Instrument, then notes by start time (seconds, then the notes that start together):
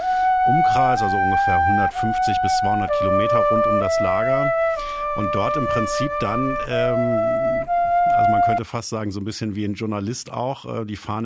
flute
0.00 F#5
0.95 G5
1.93 F#5
2.88 D5
3.81 E5
4.76 D5
6.70 E5
7.66 F5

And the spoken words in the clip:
Umkreis, also ungefähr 150 bis 200 Kilometer rund um das Lager. Und dort im Prinzip dann, ähm, also man könnte fast sagen, so ein bisschen wie ein Journalist auch, äh, die fahren